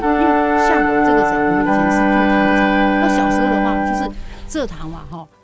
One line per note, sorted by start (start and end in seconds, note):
0.00 0.84 D4
0.00 4.13 D4
0.00 1.64 A4
0.00 1.64 F#5
0.85 1.66 D3
1.64 4.12 G3
1.64 4.11 B4
1.64 4.11 G5